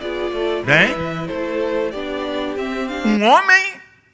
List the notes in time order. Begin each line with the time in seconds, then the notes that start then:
0.00 B3 F4 G#4 D5
0.31 A3 A4
0.63 G#3 E4 B4 E5
0.96 E3
1.27 A3 A4 C5
1.91 B3 D4 G4 D5
2.56 C4 E5
2.87 D4 F5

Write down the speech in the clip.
Bem, um homem